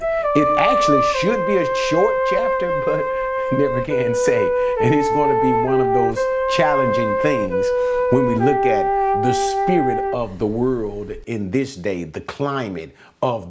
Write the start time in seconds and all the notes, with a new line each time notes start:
0.00 E5
0.23 D5
1.13 C5
3.88 B4
4.76 A4
5.66 G4
6.15 C5
7.49 B4
8.38 G4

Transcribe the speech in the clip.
it actually should be a short chapter, but never can say. And it's going to be one of those challenging things when we look at the spirit of the world in this day, the climate of